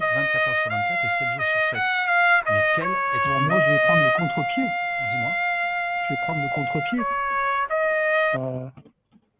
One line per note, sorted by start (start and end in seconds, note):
0.00 0.69 D#5
0.69 1.38 F5
1.38 1.73 D#5
1.74 2.07 F#5
2.07 2.42 F5
2.45 2.80 D#5
2.81 3.49 C#5
3.49 4.18 D#5
4.18 6.97 F5
6.97 7.67 C#5
7.69 8.37 D#5